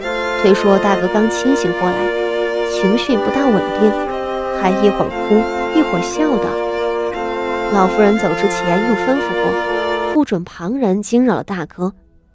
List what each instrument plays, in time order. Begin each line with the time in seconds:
0.00 bassoon A3, cello F4, saxophone C5, violin F5
0.54 violin D#5
1.02 bassoon A#3, saxophone A#4, violin D5
3.06 bassoon B3, cello D4, saxophone G4
4.04 bassoon C4, cello C4, violin D#5
5.09 bassoon A3, saxophone F4, violin F5
6.11 cello A#3, bassoon A#3, violin D5
7.13 bassoon A3, cello C4, violin F5
8.16 bassoon F3, cello F4, saxophone A4
9.14 bassoon A#3, saxophone A#4, violin D5
9.65 bassoon A3